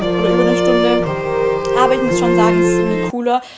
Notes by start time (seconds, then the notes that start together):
0.00 F3 F4 A#4 D5
1.04 D#3 G4 C5
2.08 F3 F4
2.60 A4
2.88 D#4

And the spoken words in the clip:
oder über eine Stunde. Aber ich muss schon sagen, es ist irgendwie cooler,